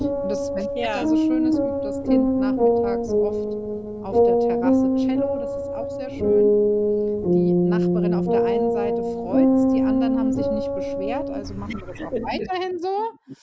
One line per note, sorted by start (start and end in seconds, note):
0.00 1.01 C#4
1.01 1.52 D#4
1.53 2.05 C#4
2.06 2.57 C4
2.57 3.07 A#3
3.07 4.11 G#3
4.12 4.62 A#3
4.62 5.14 C4
5.14 6.18 C#4
6.19 7.23 G#3
7.24 8.26 F3
8.26 9.29 A#3
9.32 10.35 C4
10.35 11.39 C#4